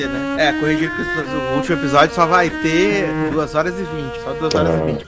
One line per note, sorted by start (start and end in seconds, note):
0.00 0.40 C#4
0.40 0.81 D#4
0.83 1.25 F4
1.25 1.66 C4
1.69 2.06 C#4
2.06 2.48 A#3
2.50 2.90 D#4
2.90 3.32 D#3
3.34 5.00 A#3